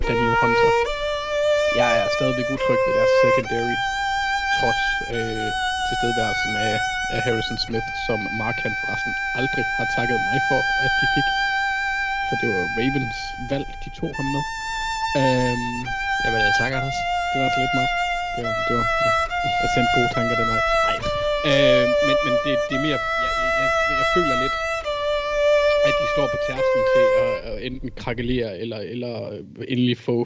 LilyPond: \new Staff \with { instrumentName = "violin" } { \time 4/4 \tempo 4 = 70 ais'4 d''2 c''4 | g''2 fis''2~ | fis''4 g''2.~ | g''1~ |
g''8 a''2 g''4 f''8~ | f''4. e''4 f''4 e''8~ | e''8 d''2 e''4.~ | e''4 d''2 c''4 | }